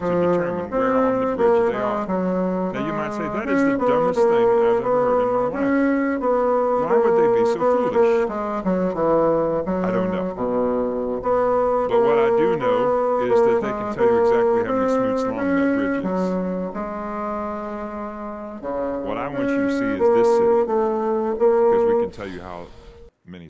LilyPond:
\new Staff \with { instrumentName = "bassoon" } { \time 4/4 \tempo 4 = 87 f4 c'4 ais8 gis8 fis4 | gis4 cis'8 b8 ais4 b4 | cis'4 b4 ais4 b8 ais8 | gis8 fis8 e4 fis4 b,4~ |
b,16 b4 ais4 b4 ais8 gis16~ | gis16 ais4 c'4 cis'4 fis8.~ | fis16 gis2~ gis8. cis4 | cis'4 ais4 a4 ais4 | }